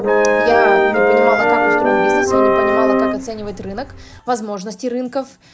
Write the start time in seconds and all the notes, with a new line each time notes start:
0.00 G#3 D#4 C5
0.06 G#5
0.48 A#3 G4 G5
0.92 G#3 C5 F5
1.37 A#3 D4 A#4
1.61 G#4
1.80 B3 G4 G5
2.25 C4 D#5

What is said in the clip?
Я не понимала, как устроен бизнес, я не понимала, как оценивать рынок, возможности рынков,